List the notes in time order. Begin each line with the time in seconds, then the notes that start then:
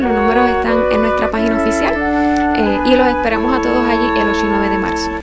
0.00 A#3 F#4 C#5 F#5
0.65 B3 B4 D5
1.31 C#4 E4 A4 E5
1.93 D4 F#5
1.99 D4
2.62 B3 B4 G#5
3.25 A3 E4 C#5 A5